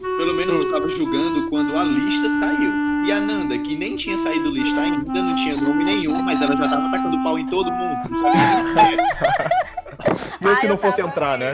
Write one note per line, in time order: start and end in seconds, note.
0.00 1.00 F#4
1.00 1.51 E4
1.51 4.03 D4
4.03 4.53 E4
4.54 5.04 D4
5.04 5.54 C4
5.54 6.05 D4
6.05 7.56 C4
7.56 8.07 B3
8.08 9.09 E4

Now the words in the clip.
Pelo menos Hum. eu tava julgando quando a lista saiu. E a Nanda, que nem tinha saído lista ainda, não tinha nome nenhum, mas ela já tava tacando pau em todo mundo. Não sabia nem Mesmo que Ah, não fosse entrar, né?